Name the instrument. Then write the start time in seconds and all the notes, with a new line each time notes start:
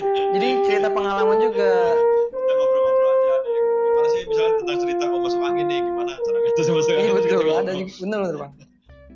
horn
0.00 G4
1.16 A4
1.52 A#4
2.32 C5
3.45 A#4
4.26 A4
4.61 F4
6.17 A#4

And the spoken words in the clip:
Jadi cerita pengalaman juga. Kita ngobrol-ngobrol aja nih. Gimana sih misalnya tentang cerita oh masuk angin nih gimana cara ngatur masuk iya angin? betul. Gitu, ada bener bener bang.